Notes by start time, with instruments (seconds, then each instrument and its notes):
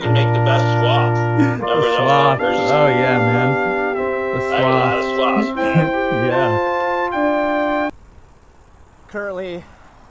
0.00 tuba A#2, trombone D4, horn F4, trumpet A#4
1.57 tuba A#3, trombone F4, horn A#4, trumpet D5
2.37 tuba B3, trombone D4, horn G4, trumpet F5
3.94 trombone C4, tuba C4, trumpet E5
5.52 tuba E4, horn C5, trumpet G5
5.92 trombone G4
6.30 trombone F4, tuba F4, trumpet A5
7.11 tuba D4, horn D5, trumpet G5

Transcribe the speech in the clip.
can make the best swath. Remember the those swath. fuckers? Oh yeah, man. The I had a lot of swath. swaths, man. yeah. currently